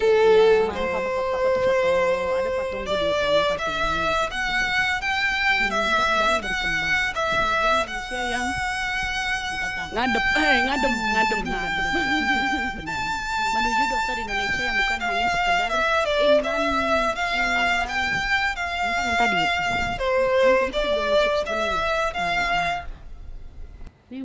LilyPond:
\new Staff \with { instrumentName = "violin" } { \time 4/4 \tempo 4 = 84 a'4 c''2. | d''4 e''4 fis''4 g''4 | e''4 fis''4 e''4 fis''4~ | fis''2 g''4 a''4 |
g''2 a''2 | g''4 f''4 e''8 d''8 e''4 | f''4 g''4 f''2 | c''4 d''4 e''4 f''4 | }